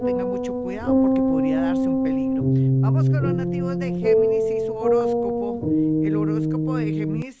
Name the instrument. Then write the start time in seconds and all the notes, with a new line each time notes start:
tuba
0.00 B3
0.85 C4
2.39 C3
3.22 F3
4.02 A3
4.81 A#3
5.62 D#3